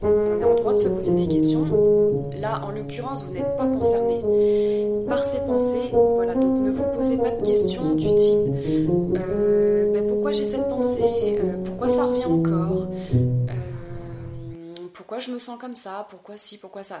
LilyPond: \new Staff \with { instrumentName = "tuba" } { \time 4/4 \tempo 4 = 142 gis4 ais8 gis8 fis8 f8 dis4 | gis4 cis2. | cis'8 c'8 ais4 gis2 | cis'4 b4 ais4 c'4 |
cis'8 c'8 ais8 gis8 fis8 dis8 gis4 | cis8 dis8 f8 fis8 gis2~ | gis4 cis'8 b8 ais8 gis8 fis4 | b4 e4 fis4 b,4 | }